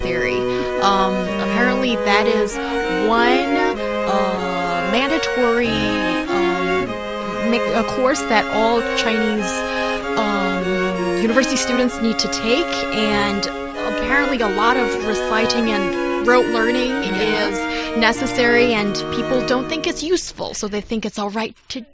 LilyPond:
<<
  \new Staff \with { instrumentName = "violin" } { \time 4/4 \tempo 4 = 96 dis''1 | fis''4 f''4 dis''4 f''4 | fis''4 gis''4 f''4 dis''4~ | dis''4 f''4 fis''4 gis''4 |
f''4 fis''8 ais''8 gis''8 fis''8 f''4~ | f''2 dis''8 f''8 fis''4 | gis''2 ais''4 fis''4 | f''8 dis''8 f''4 dis''2 | }
  \new Staff \with { instrumentName = "violin" } { \time 4/4 b'2 cis''4 b'4 | ais'4 gis'8 ais'8 c''4 cis''4~ | cis''4 dis''4 cis''4 c''4~ | c''4 cis''2 dis''4 |
cis''2 dis''4 cis''4~ | cis''2 b'4 ais'4 | dis''4 cis''8 b'8 ais'2~ | ais'4. gis'8 fis'2 | }
  \new Staff \with { instrumentName = "viola" } { \time 4/4 fis'2 ais'4 gis'4 | cis'8 dis'8 f'8 fis'8 gis'2 | ais'4 dis'4 f'8 fis'8 gis'4~ | gis'2 ais'4 gis'4~ |
gis'4 fis'8 f'8 dis'8 gis'4.~ | gis'2. fis'4~ | fis'4 f'2 dis'4~ | dis'4 d'4 ais2 | }
  \new Staff \with { instrumentName = "cello" } { \time 4/4 b,4 b4 g4 gis4 | ais8 c'8 cis'4 gis4 cis'8 c'8 | ais4 c'4 cis'4 gis4~ | gis4 cis'4 c'8 ais8 c'4 |
cis'4 ais4 c'4 cis'4~ | cis'2 d'4 dis'8 cis'8 | b4 cis'4 d'4 dis'16 fis16 gis8 | ais4 ais,4 dis2 | }
>>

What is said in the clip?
theory. Um, apparently, that is one uh, mandatory um, ma- a course that all Chinese um, university students need to take, and apparently a lot of reciting and rote learning Yeah. is necessary and people don't think it's useful so they think it's all right to